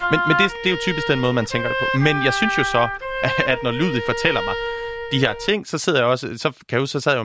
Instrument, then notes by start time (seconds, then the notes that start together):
oboe
0.00 F4
0.48 A#4
1.50 C5
1.99 G4
3.00 C5
3.50 A#4